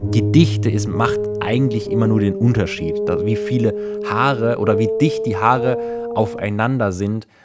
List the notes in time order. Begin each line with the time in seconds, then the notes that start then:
0.00 G#2
0.92 G#3
1.84 G3
2.76 G#3
4.60 A3
5.52 A#3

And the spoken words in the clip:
Die Dichte ist, macht eigentlich immer nur den Unterschied, wie viele Haare oder wie dicht die Haare aufeinander sind